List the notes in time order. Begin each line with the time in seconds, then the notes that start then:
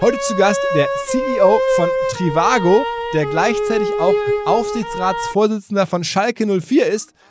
0.00 C#5
1.07 C5
2.14 A#4
3.21 G#4
4.82 A#4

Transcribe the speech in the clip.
Heute zu Gast der CEO von Trivago, der gleichzeitig auch Aufsichtsratsvorsitzender von Schalke 04 ist,